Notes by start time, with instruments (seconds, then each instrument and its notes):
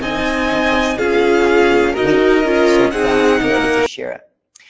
0.00 cello C4, viola D#4, violin D#5 G#5
0.98 cello C#4, viola F4, violin G#4 F5
1.93 cello D#4, viola F#4, violin A#4 D#5
2.44 cello C#4, viola F4
2.91 cello C4, viola D#4, violin G#4 F#5
3.41 cello A#3, violin A#4